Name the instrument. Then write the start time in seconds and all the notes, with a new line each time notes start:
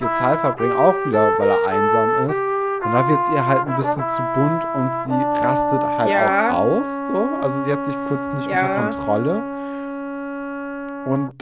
trombone
0.01 E4
0.58 G4
1.13 A4
1.40 A#4
1.70 A4
2.28 G4
2.81 F4
3.67 E4
3.82 D4
3.98 E4
5.08 D4
6.27 C#4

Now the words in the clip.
ihr Zeit verbringen, auch wieder, weil er einsam ist. Und da wird es ihr halt ein bisschen zu bunt und sie rastet halt Ja. auch aus, so. Also sie hat sich kurz nicht unter Ja. Kontrolle. Und